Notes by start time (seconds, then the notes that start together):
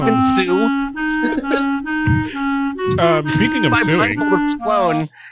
0.00 C4
0.45 C#4
0.93 D#4
1.39 C#4
1.82 D#4
2.32 C#4
2.75 F#4
2.98 F4
3.22 D#4
4.13 D4
4.58 A#3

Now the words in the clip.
even sue? Um, speaking of I suing, blindfolded a clone,